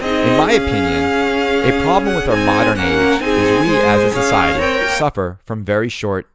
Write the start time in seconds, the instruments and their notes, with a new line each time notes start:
0.00 cello C4, viola D#4, violin G#4 D#5
0.45 cello C#4, viola C#4, violin F5
2.04 violin F#5
2.29 cello C4, viola D#4, violin G#5
2.75 cello A#3, viola C#4, violin A#4 F#5
3.20 cello C4, viola D#4, violin G#4 G#5
3.65 cello G#3, viola G#4, violin C5
4.11 cello C#4, violin C#5 F5
4.57 cello C4, viola A#4, violin G5
4.83 cello A#3